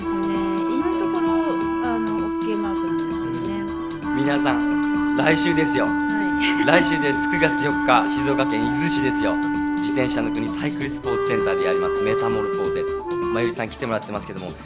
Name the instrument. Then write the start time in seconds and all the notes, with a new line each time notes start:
clarinet
0.00 E4
4.00 D4
11.03 G4
13.04 F4